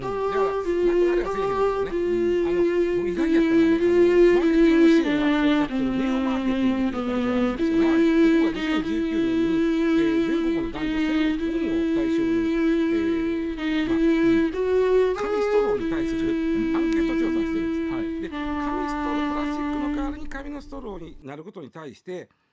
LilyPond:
\new Staff \with { instrumentName = "viola" } { \time 4/4 \tempo 4 = 95 g'4 f'4 g'4 f'4~ | f'4 e'4 f'4 e'4 | d'4 c'2 b4 | e'4. dis'8 e'2~ |
e'4 dis'4 e'2~ | e'4. dis'8 e'4 fis'4 | gis'4 e'2.~ | e'4 d'2. | }